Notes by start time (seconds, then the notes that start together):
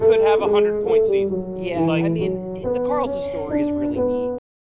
0.00 A3
0.44 G#3
0.85 A3
1.07 G3
1.29 F#3
1.75 E3
2.19 F#3
2.63 B3
3.05 C#4
3.50 D4
3.95 B3